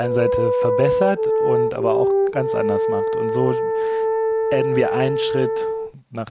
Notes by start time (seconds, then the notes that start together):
0.00 B4
1.15 A4
1.75 G4
2.32 A4